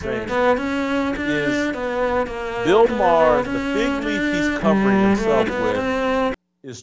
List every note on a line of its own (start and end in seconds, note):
0.02 0.28 A3
0.28 0.57 B3
0.57 1.15 C#4
1.16 1.74 D4
1.74 2.27 B3
2.27 2.84 A#3
2.89 3.45 B3
3.45 4.02 C#4
4.02 4.60 D4
4.62 5.18 G3
5.18 5.47 A3
5.49 5.75 B3
5.75 6.32 C4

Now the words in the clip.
saying. Is Bill Maher's, the fig leaf he's covering himself with is